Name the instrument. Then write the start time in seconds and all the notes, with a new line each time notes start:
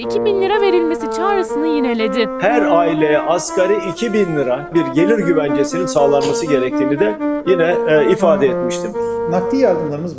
bassoon
0.02 A#2
0.51 A#3
0.98 A3
1.47 A#3
1.97 C4
2.46 D4
2.95 D#4
3.47 E4
3.96 F4
4.73 E4
4.95 D4
5.18 C#4
5.46 D4
5.70 C4
5.96 A#3
6.44 C4
6.69 D4
6.95 D#4
7.18 D4
7.45 C4
7.69 A#3
7.92 A3
8.18 G3
8.44 F3
8.92 A#3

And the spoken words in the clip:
2000 lira verilmesi çağrısını yineledi. Her aileye asgari 2000 lira bir gelir güvencesinin sağlanması gerektiğini de yine e, ifade etmiştim. Nakdi yardımlarımız